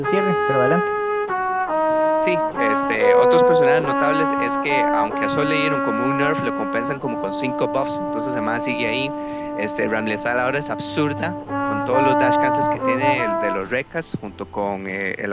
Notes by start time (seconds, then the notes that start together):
0.03 G#4
1.28 F#4
1.68 D#4
2.55 C#4
2.98 B3
3.85 C#4
4.67 D4
5.11 C#4
7.00 D4
11.48 C#4
11.92 D4
12.78 C4
12.99 D4
13.17 E4